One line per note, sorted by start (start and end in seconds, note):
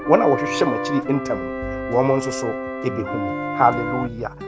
0.00 1.03 D4
0.00 1.05 F4
0.00 1.02 B4
0.00 1.02 D5
1.02 3.07 C4
1.02 3.06 G4
1.02 3.56 C5
1.02 3.04 E5
3.04 4.07 D4
3.04 4.07 F4
3.04 4.06 F5
3.60 4.07 B4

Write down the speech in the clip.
Wɔhwehwɛ mu akyiri ntam no wɔn nso so ebehu me. Hallelujah.